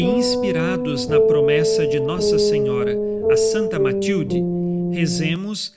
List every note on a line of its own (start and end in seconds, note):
0.00 1.07 B3
1.08 2.15 A3
2.16 3.21 G#3
3.21 3.75 A3
3.75 4.28 G3
4.29 5.36 F3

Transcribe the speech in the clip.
inspirados na promessa de Nossa Senhora, a Santa Matilde, rezemos